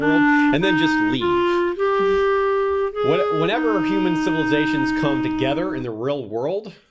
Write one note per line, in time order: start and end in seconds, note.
0.00 0.57 D4
0.58 1.16 D#4
1.18 1.76 F4
1.76 2.92 G4
2.92 3.50 G#4
3.50 5.83 D#4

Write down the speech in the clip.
world, and then just leave. Whenever human civilizations come together in the real world,